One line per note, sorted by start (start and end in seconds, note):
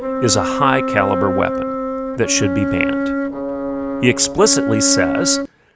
0.00 2.18 C4
2.21 3.30 C#4
3.31 4.36 C#3
4.36 5.45 C#4